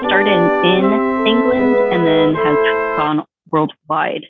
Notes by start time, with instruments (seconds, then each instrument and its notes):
0.00 tuba B3, trombone D4, horn G4, trumpet D5
0.76 tuba C4, trombone C4, trumpet E5
1.16 horn A4
1.54 tuba G#3, trombone B3, horn B4
2.31 tuba A3, trombone E4, horn A4, trumpet C5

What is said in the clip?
Started in England and then has gone worldwide.